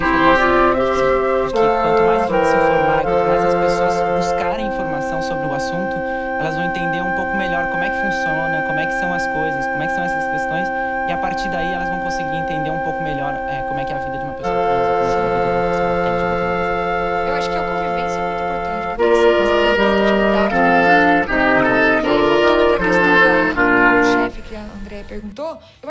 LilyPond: <<
  \new Staff \with { instrumentName = "flute" } { \time 4/4 \tempo 4 = 79 c''8 d''8 e''4 f''4 g''4 | f''2 g''2~ | g''1~ | g''1~ |
g''2. f''4~ | f''1~ | f''4 d''4 dis''4 f''4 | dis''4 d''4 c''4 ais'4 | }
  \new Staff \with { instrumentName = "oboe" } { \time 4/4 g'4 c''2.~ | c''1~ | c''1~ | c''1~ |
c''1~ | c''1~ | c''4 ais'2 a'4 | g'8 a'8 ais'4 a'4 f'4 | }
  \new Staff \with { instrumentName = "clarinet" } { \time 4/4 e'8 f'8 g'4 a'4 ais'4 | a'2 e'2~ | e'1~ | e'1~ |
e'2. a'4~ | a'1~ | a'4 f'4 g'4 c'8 d'8 | dis'4 f'4 dis'16 d'16 dis'8 d'4 | }
  \new Staff \with { instrumentName = "bassoon" } { \time 4/4 c'2 a4 e4 | f2 c'2~ | c'1~ | c'1~ |
c'2. f4~ | f1~ | f4 ais8 gis8 g4 f4 | c4 d8 dis8 f4 ais,4 | }
>>